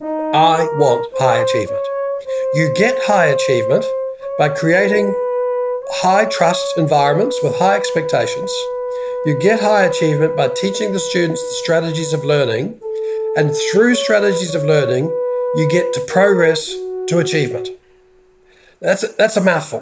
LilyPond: \new Staff \with { instrumentName = "horn" } { \time 4/4 \tempo 4 = 108 dis'4 ais'4 c''4 cis''4 | c''2.~ c''8 cis''8~ | cis''8 b'2 cis''4.~ | cis''8 b'2.~ b'8~ |
b'1~ | b'2. a'4~ | a'4 cis''8 b'8 cis''4 b'4~ | b'4 ais'4 fis'2 | }